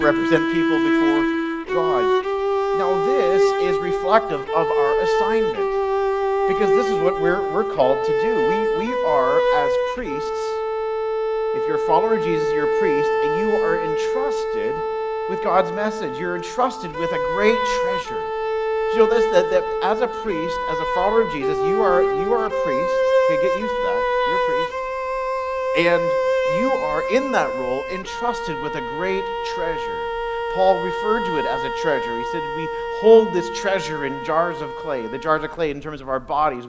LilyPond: \new Staff \with { instrumentName = "violin" } { \time 4/4 \tempo 4 = 54 e'4. fis'8 g'2 | a'4 g'2 a'4 | b'4 a'2.~ | a'2.~ a'16 b'8.~ |
b'16 a'2 b'4 g'8.~ | g'16 c''4 b'4 c''4.~ c''16~ | c''4~ c''16 ais'2~ ais'8.~ | ais'1 | }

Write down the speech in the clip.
represent people before God. Now, this is reflective of our assignment. Because this is what we're, we're called to do. We, we are, as priests, if you're a follower of Jesus, you're a priest, and you are entrusted with God's message. You're entrusted with a great treasure. You know this that, that as a priest, as a follower of Jesus, you are you are a priest. Okay, get used to that. You're a priest. And you are in that role entrusted with a great treasure. Paul referred to it as a treasure. He said, We hold this treasure in jars of clay. The jars of clay, in terms of our bodies,